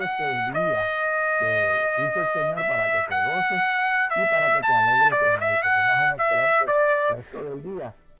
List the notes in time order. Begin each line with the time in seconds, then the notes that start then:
0.00 F#5
0.53 D#5
2.56 E5
3.10 F#5
4.10 E5
4.62 A5
5.11 D5
5.40 E5
5.62 F#5
6.18 E5
6.67 D5